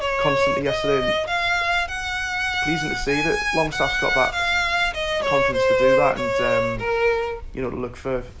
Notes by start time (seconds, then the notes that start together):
0.00 C#5
0.65 D#5
1.27 F5
1.87 F#5
3.07 G#5
3.71 F#5
4.32 F5
4.93 D#5
5.22 C#5
5.52 C5
6.16 C#5
6.78 A#4